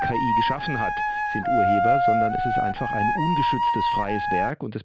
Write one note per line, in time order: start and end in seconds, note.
0.00 0.11 G5
0.11 0.55 A#5
0.57 1.43 G#5
1.43 2.28 F5
2.28 2.72 F#5
2.76 3.16 G#5
3.16 4.04 A#5
4.06 4.50 G#5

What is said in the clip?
KI geschaffen hat, sind Urheber, sondern es ist einfach ein ungeschütztes freies Werk und das